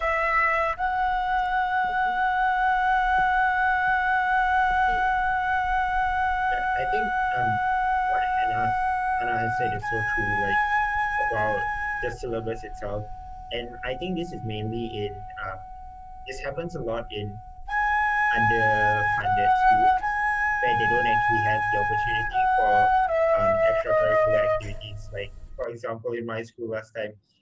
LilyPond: \new Staff \with { instrumentName = "flute" } { \time 4/4 \tempo 4 = 78 e''4 fis''2.~ | fis''1~ | fis''1~ | fis''8. gis''2. fis''16~ |
fis''1~ | fis''2. gis''4~ | gis''4 fis''4 gis''2~ | gis''4 fis''4 e''4 dis''4 | }